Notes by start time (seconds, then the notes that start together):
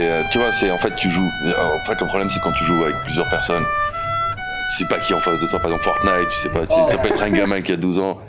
0.00 G5
0.89 F#5
2.20 E5
3.06 F#5
3.49 D5
3.92 E5
4.36 F#5
4.80 E5
5.69 D5